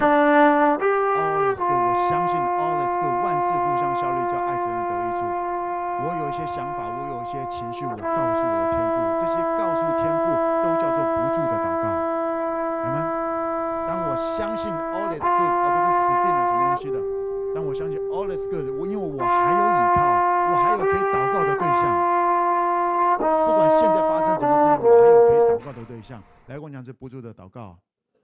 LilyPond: \new Staff \with { instrumentName = "trombone" } { \time 4/4 \tempo 4 = 75 d'4 g'4 f'2~ | f'1~ | f'2 e'2~ | e'1~ |
e'2. f'4~ | f'4 g'2. | f'2 g'4 f'4~ | f'4 dis'4. d'8 ais4 | }